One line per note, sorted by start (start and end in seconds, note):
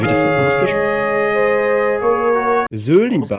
0.00 0.33 D#3
0.00 2.34 G#4
0.00 1.33 C#5
0.00 0.65 F5
0.37 0.68 C#3
0.65 2.01 G#3
0.65 1.98 D#5
1.33 2.00 C5
2.01 2.67 A#3
2.01 2.67 A#4
2.01 2.67 C#5
2.34 2.67 F#4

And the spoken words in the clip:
wird das denn ausgesprochen? Sölibat,